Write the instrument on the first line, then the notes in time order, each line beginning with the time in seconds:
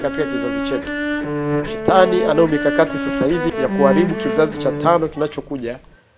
cello
0.00 C#4
0.85 D4
1.23 D3
1.66 A3
2.49 D4
2.87 C#4
3.32 B3
3.52 A3
3.68 G3
4.10 A3
4.54 D3